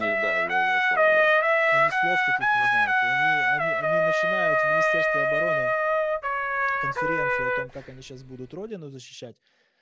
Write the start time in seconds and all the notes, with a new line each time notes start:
0.00 E5
0.49 F#5
0.96 D#5
1.42 E5
1.91 F#5
2.40 G#5
2.87 F#5
3.59 E5
3.82 D#5
6.22 C#5
6.96 B4